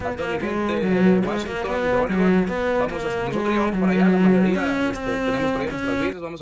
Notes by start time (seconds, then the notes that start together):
0.00 B3
0.18 A#3
0.41 G#3
0.81 F#3
1.25 G#3
1.46 A#3
1.66 B3
2.07 F#3
2.48 B3
2.90 A#3
3.31 G#3
3.72 F#3
4.55 C#4
4.94 C4
5.70 C#4